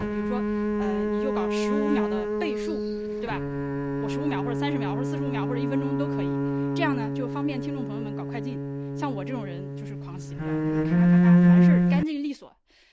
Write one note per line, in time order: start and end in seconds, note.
0.00 3.26 G#3
3.28 10.37 C#3
10.38 10.90 D#3
10.90 12.00 F3